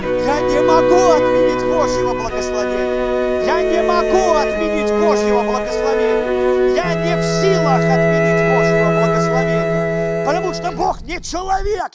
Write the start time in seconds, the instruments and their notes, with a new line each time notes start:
0.00 cello B2, viola D#4, violin F#4 B4
2.28 cello B3, viola F#4, violin B4 D#5
3.40 cello A3
4.54 cello G#3, viola G#4
5.65 cello B3, viola A4
6.24 viola F#4
6.80 cello E3, viola G#4, violin E5